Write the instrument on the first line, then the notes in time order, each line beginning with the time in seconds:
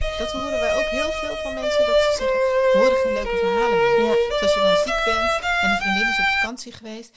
violin
0.01 D#5
1.62 D5
2.19 C5
3.24 A#4
4.30 D5
4.87 E5
5.42 F5
5.80 G5